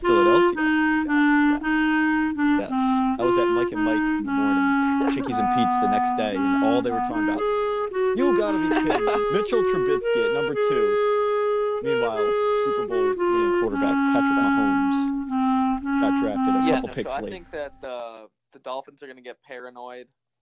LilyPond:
\new Staff \with { instrumentName = "clarinet" } { \time 4/4 \tempo 4 = 114 f'4 dis'4 d'4 dis'4~ | dis'8 d'8 c'4 f'4 dis'4 | cis'2 b2 | cis'4 b8 dis'8 gis'4 fis'8 f'8 |
dis'4 gis'4 fis'4 ais'4 | gis'2~ gis'8 ais'8 gis'4~ | gis'8 fis'8 f'4 cis'2~ | cis'4 c'4 cis'4 c'4 | }